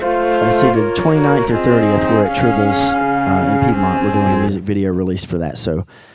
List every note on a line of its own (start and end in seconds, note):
0.00 0.74 A3
0.00 1.10 F4
0.00 0.75 C5
0.00 0.74 F5
0.74 1.49 A#3
0.74 1.50 A#4
0.74 1.49 C#5
1.10 1.48 F#4
1.49 2.26 C4
1.49 1.86 F4
1.49 4.49 G#4
1.49 2.23 D#5
1.87 2.23 D#4
2.23 4.48 C#4
2.23 3.00 C#4
2.23 3.73 F5
3.00 3.73 C#3
3.73 4.48 C4
3.73 4.49 G#5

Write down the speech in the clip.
It's either the 29th or 30th. We're at Tribbles uh, in Piedmont. We're I'll doing be a there. music video release for that, so